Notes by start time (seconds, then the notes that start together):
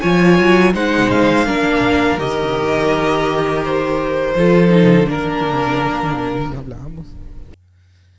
0.00 F3 F4 C#5 G#5
0.38 F#3
0.73 G#3 D#4 C5 F#5
1.10 F5
1.45 A#3 D4 A#4
2.17 D#3 G4 D#5
3.64 C5
4.34 F3 F4 A4
4.68 D#4
5.06 A#3 D4 A#4